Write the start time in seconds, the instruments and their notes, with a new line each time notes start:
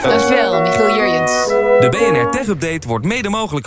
0.00 tuba A#3, trombone C#4, horn C#5, trumpet F#5
0.51 trombone F#4, trumpet E5
0.98 tuba B3, horn B4, trumpet D#5
1.45 tuba G#3, trombone B3, trumpet E5
1.93 tuba A#3, trombone C#4, horn A#4, trumpet C#5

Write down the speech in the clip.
Zo. Dankjewel, Michiel Jurjens. De BNR Tech Update wordt mede mogelijk